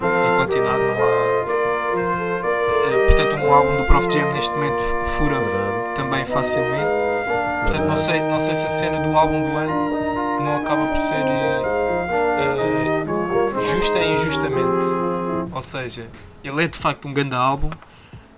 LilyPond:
<<
  \new Staff \with { instrumentName = "trumpet" } { \time 4/4 \tempo 4 = 124 f''4 dis''2 d''4 | c''4 d''4 dis''4 f''4~ | f''8 dis''8 d''2.~ | d''4 dis''4 f''2 |
g''1 | ais''4. gis''8 g''2 | f''2 dis''4 cis''4 | c''4 ais'4 gis'2 | }
  \new Staff \with { instrumentName = "horn" } { \time 4/4 a'4 ais'4 c''4 ais'4~ | ais'8 a'8 ais'2 c''4 | a'4 ais'2.~ | ais'4 fis'4 b'4 ais'4~ |
ais'1~ | ais'2. c''4~ | c''4 ais'8 gis'4 g'8 f'4 | dis'8 gis'4 g'4. f'8 e'8 | }
  \new Staff \with { instrumentName = "trombone" } { \time 4/4 c'4 g'4 f'2~ | f'2 g'4 c'4 | f'1~ | f'4 dis'2 d'4 |
dis'1 | f'8 dis'8 f'4 dis'2~ | dis'4 d'4 dis'4 gis8 ais8 | c'16 cis'16 dis'4 cis'8 c'2 | }
  \new Staff \with { instrumentName = "tuba" } { \time 4/4 f4 g4 a4 ais4 | f4 ais8 a8 g4 a4 | f4 ais2.~ | ais4 b8 ais8 gis4 ais4 |
dis2. dis'4 | d'2 dis'8 d'8 c'8 ais8 | gis8 f8 ais4 dis4 f8 g8 | gis4 dis4 f2 | }
>>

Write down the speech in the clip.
em quantidade não há. eh, Portanto, um álbum do Prof Jam neste momento fura Verdade. também facilmente. Portanto, não sei, não sei se a cena do álbum do ano não acaba por ser eh, justa e injustamente. Ou seja, ele é de facto um grande álbum,